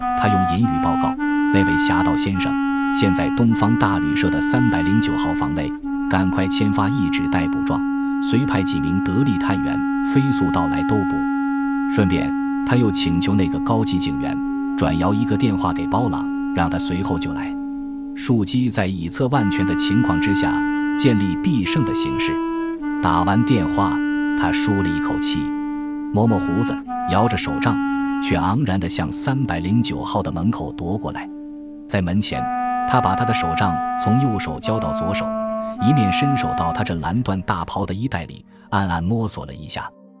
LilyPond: \new Staff \with { instrumentName = "clarinet" } { \time 4/4 \tempo 4 = 52 b8 c'8 d'4 cis'4 d'4~ | d'4 cis'2.~ | cis'1~ | cis'1~ |
cis'8. d'2 e'4 d'16~ | d'2~ d'8. cis'8 b8 cis'16~ | cis'8. d'2.~ d'16 | b2 a4 b4 | }